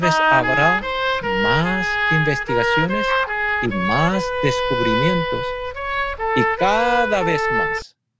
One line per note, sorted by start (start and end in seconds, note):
0.01 0.42 D#4
0.42 0.82 G#4
0.82 1.22 C5
1.22 1.63 A#4
1.63 2.46 G#4
2.47 2.88 A#4
2.89 3.27 C5
3.27 3.68 G#4
3.70 4.11 C#5
4.12 5.74 B4
5.74 6.16 C#5
6.18 6.58 A4
6.58 7.19 B4
7.19 7.81 A4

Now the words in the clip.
vez habrá más investigaciones y más descubrimientos. Y cada vez más